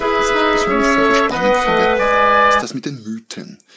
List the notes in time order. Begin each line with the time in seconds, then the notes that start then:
0.00 E4 G#4 B4 E5
0.33 D#4
0.66 C#4 C#5
0.97 A4
1.29 B3 B4 D#5 F#5
1.65 A3
1.98 G#3 D5 G#5